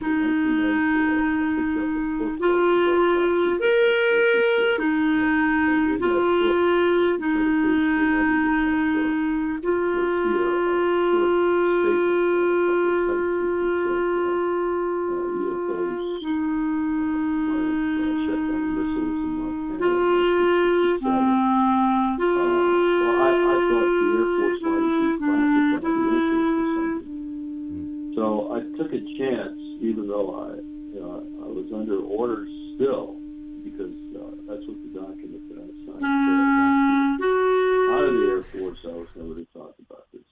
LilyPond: \new Staff \with { instrumentName = "clarinet" } { \time 4/4 \tempo 4 = 50 dis'2 f'4 ais'4 | dis'4 f'4 dis'2 | f'1~ | f'4. dis'2~ dis'8~ |
dis'8 f'4 c'4 f'4.~ | f'8 e'8 d'8 e'4 d'4.~ | d'1~ | d'2 cis'4 fis'4 | }